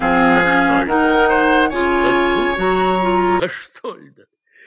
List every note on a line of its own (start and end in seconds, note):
0.00 0.86 F3
0.00 0.42 C4
0.00 0.85 G#4
0.00 0.86 F5
0.44 0.87 C#4
0.86 1.71 D#3
0.86 1.72 D#4
0.86 1.29 A#4
0.86 1.70 F#5
1.29 1.69 C5
1.69 2.57 C#3
1.69 2.55 F4
1.69 3.40 C#5
1.69 2.55 G#5
2.55 3.40 F#3
2.55 2.98 F#4
2.55 3.40 A#5
3.01 3.40 F4